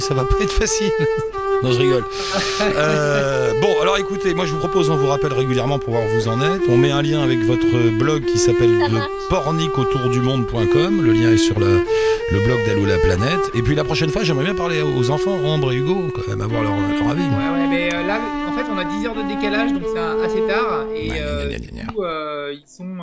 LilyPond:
\new Staff \with { instrumentName = "viola" } { \time 4/4 \tempo 4 = 91 g'4 a'4 g'8 fis'8 g'4~ | g'4 a'4 g'2~ | g'4 a'8 g'8 f'8 e'4.~ | e'8 f'4 g'2~ g'8 |
f'8 e'4 f'8 a'8 ais'4 a'8 | g'8 fis'2.~ fis'8~ | fis'4 d'4 cis'4 d'4~ | d'4 cis'4 a2 | }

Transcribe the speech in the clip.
Ça va pas être facile. Non, je rigole. Euh, bon, alors écoutez, moi je vous propose, on vous rappelle régulièrement pour voir où vous en êtes. On met un lien avec votre blog qui s'appelle de marche. pornicautourdumonde.com. Le lien est sur la, le blog d'Allo la planète. Et puis la prochaine fois, j'aimerais bien parler aux enfants, Ambre et Hugo, quand même, avoir leur, leur avis. Ouais, ouais, mais euh, là, en fait, on a 10 heures de décalage, donc c'est assez tard. Et Ouais, euh, du coup, euh, ils sont.